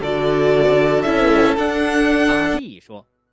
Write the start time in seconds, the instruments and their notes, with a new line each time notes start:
0.00 cello D3, viola F#4, violin A4 D5
1.02 cello C#4, viola E4, violin E5
1.56 cello D4, viola D4, violin F#5